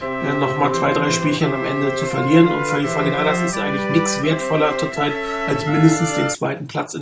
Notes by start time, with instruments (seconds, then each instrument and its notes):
0.00 cello C3, trombone C4, violin G4, trumpet E5
0.71 cello E3, trumpet C5
1.40 cello C3, trombone G4, violin C5, trumpet E5
2.09 cello D3, trombone F4, trumpet F5
2.47 violin B4
2.80 cello E3, trombone G4, violin C5, trumpet E5
3.17 cello F3
3.52 cello G3, violin B4, trumpet D5
4.21 cello C4, violin C5, trumpet E5
4.94 cello C#4, trombone A4, violin E5
5.64 cello D4, trumpet F5
5.99 violin D5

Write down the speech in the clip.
äh, nochmal zwei, drei Spielchen am Ende zu verlieren. Und für die 49ers ist eigentlich nichts wertvoller zurzeit, als mindestens den zweiten Platz in